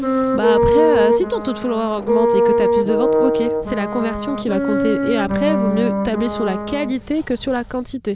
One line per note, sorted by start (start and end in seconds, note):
0.00 0.40 C4
0.40 1.20 A#3
1.20 2.01 G#3
2.06 2.84 A#3
2.84 3.64 D#3
3.64 4.45 G#3
4.45 5.26 C#4
5.27 6.08 G3
6.11 6.93 G#3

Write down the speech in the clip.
Bah après euh, si ton taux de followers augmente et que tu as plus de ventes, OK, c'est la conversion qui va compter et après vaut mieux tabler sur la qualité que sur la quantité.